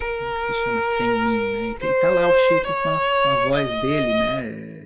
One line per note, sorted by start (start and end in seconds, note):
0.00 1.76 A#4
1.80 2.64 C5
2.64 3.52 C#5
3.53 4.41 D#5